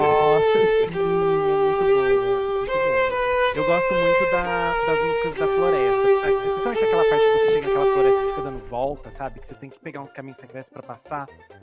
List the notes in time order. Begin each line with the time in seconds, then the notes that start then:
0.00 A4
0.93 G4
2.67 C5
3.10 B4
3.55 C5
4.44 A#4
5.36 G4
6.74 A4
7.65 G4